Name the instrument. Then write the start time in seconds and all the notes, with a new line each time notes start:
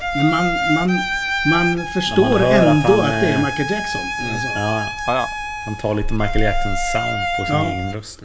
violin
0.00 F5
0.87 G5
1.77 G#5
6.19 F5